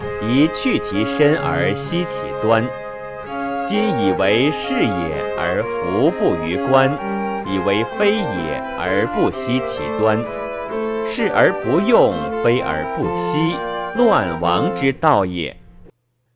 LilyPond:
<<
  \new Staff \with { instrumentName = "flute" } { \time 4/4 \tempo 4 = 129 dis''2 f''2 | dis''2. f''4 | g''4 gis''4 f''4 dis''4 | cis''4 dis''4 f''4 g''4 |
gis''4 g''2 f''4 | e''4 d''2 c''4 | d''4 e''4 f''4 g''4 | a''4 g''2 f''4 | }
  \new Staff \with { instrumentName = "violin" } { \time 4/4 c''2 cis''2 | c''2. cis''4~ | cis''4 dis''4. cis''8 c''4 | ais'4 gis'2 ais'4 |
c''2~ c''8 b'8 a'8 b'8 | c''2 b'4 a'4 | g'2 c''8 a'8 ais'4 | a'4 d''4 c''8 ais'8 a'4 | }
  \new Staff \with { instrumentName = "trombone" } { \time 4/4 gis'1~ | gis'1 | ais'4 gis'2~ gis'8 fis'8 | f'4 dis'4 cis'2 |
f'4 c'8 d'8 e'4 f'4 | g'4 a'4 e'2 | d'4 c'4. f'4 e'8 | f'2 e'4 c'4 | }
  \new Staff \with { instrumentName = "double bass" } { \time 4/4 gis2 cis'4 cis4 | gis2. cis'4 | c'8 ais8 c'4 cis'4 gis4 | ais4 c'4 cis'4 g4 |
gis4 a8 ais8 c'4 d'4 | c'8 ais8 a4 gis4 a4 | b4 c'4 a4 c'4 | f4 ais4 c'4 f4 | }
>>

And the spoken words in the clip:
以去其身而息其端，今以为是也而服不于官，以为非也而不息其端，是而不用，非而不息，乱亡之道也。